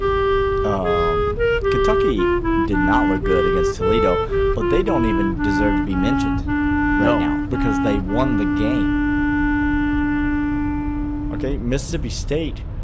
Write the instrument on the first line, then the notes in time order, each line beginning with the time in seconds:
clarinet
0.00 G4
0.81 G#4
1.36 A#4
1.61 G4
2.14 F4
2.41 E4
2.69 D4
3.20 G4
3.78 A4
4.28 G4
4.57 F4
4.83 E4
5.34 D4
5.87 C#4
6.44 D4
7.48 C#4
8.05 D4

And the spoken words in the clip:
Um, Kentucky did not look good against Toledo, but they don't even deserve to be mentioned right No. now because they won the game. Okay, Mississippi State